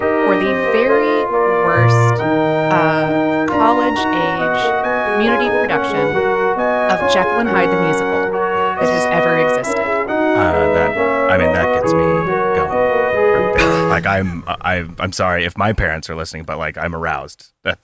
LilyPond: <<
  \new Staff \with { instrumentName = "trumpet" } { \time 4/4 \tempo 4 = 137 dis''2. d''4~ | d''4 g''2. | ais''2 fis''4 gis''4~ | gis''4 fis''2 gis''4~ |
gis''4 fis''2 cis''4 | dis''2 e''4 fis''4 | e''2 dis''4 cis''4~ | cis''4 dis''2 cis''4 | }
  \new Staff \with { instrumentName = "horn" } { \time 4/4 ais'4 c''2 ais'4~ | ais'1~ | ais'2 dis''2 | gis'4 cis''8 b'8 ais'4 dis''4 |
cis''8 gis'8 ais'2. | b'2 ais'8 gis'8 fis'4 | b'4 cis''4. b'4. | ais'4 b'2. | }
  \new Staff \with { instrumentName = "trombone" } { \time 4/4 g'2 f'2~ | f'4 dis'2. | f'4 fis'2. | f'8 dis'8 cis'4 fis'2 |
f'4 cis'2 fis'4~ | fis'2 e'4 dis'4~ | dis'4 cis'4 dis'8 fis'8 gis'4 | fis'2 gis'2 | }
  \new Staff \with { instrumentName = "tuba" } { \time 4/4 dis'8 d'8 c'8 ais8 a4 ais4 | ais,4 dis2 dis'4 | d'4 dis'8 cis'8 b8 ais8 b8 gis8 | cis'8 b8 ais8 gis8 fis4 b4 |
cis'4 fis2. | b2 cis'4 dis'4 | gis4 ais4 b4 e4 | fis4 b8 ais8 gis8 fis8 e4 | }
>>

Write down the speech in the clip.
for the very worst uh, college age community production of Jekyll and Hyde the musical that has ever existed. Uh, that I mean, that gets me going right there. like I'm, I'm, I'm sorry if my parents are listening, but like I'm aroused at